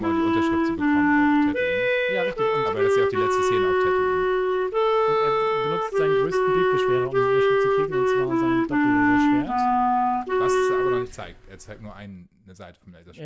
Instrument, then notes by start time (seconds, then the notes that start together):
clarinet
0.00 E4
0.77 D4
1.54 B4
2.36 A4
2.76 G4
3.11 F#4
4.71 A4
5.92 G4
6.28 F#4
7.11 G4
7.88 F#4
8.27 E4
8.68 D4
9.45 B3
10.26 F#4